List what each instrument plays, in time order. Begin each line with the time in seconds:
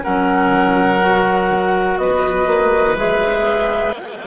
0.00 bassoon F#3, clarinet C#4, oboe A#4, flute F#5
1.00 clarinet F#4
1.97 bassoon B3, oboe B4, flute D#5
2.46 bassoon A#3
2.95 bassoon G#3, clarinet G#4, flute E5